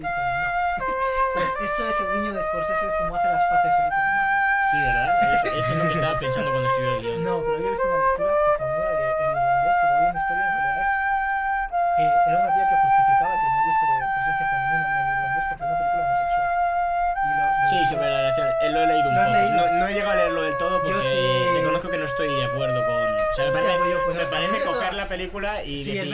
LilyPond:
\new Staff \with { instrumentName = "flute" } { \time 4/4 \tempo 4 = 77 f''4 c''4 d''4 dis''4 | f''4 g''4. f''8 dis''4 | c''4 ais'4 c''8 d''8 dis''4 | f''4 g''2 f''4 |
g''4 a''4 g''2 | f''2 g''4 e''4 | f''4. dis''8 cis''4 c''4 | cis''4 dis''4 c''4 cis''4 | }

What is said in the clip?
Y dice, no. Pues eso es el guiño de Scorsese, es como hace las paces él con Marvel. Sí, ¿verdad? Es, es lo que estaba pensando cuando escribió el guion. No, pero yo he visto una lectura cojonuda de El Irlandés que de una historia, en realidad es que era una tía que justificaba que no hubiese presencia femenina en el irlandés porque es una película homosexual. Y lo, lo Sí, decía- sobre la relación. Eh, Lo he leído un ¿Lo has poco. leído? No, no he llegado a leerlo del todo porque sí. reconozco que no estoy de acuerdo con. O sea, me parece, pues yo, pues, me parece coger la película y Sí, decir.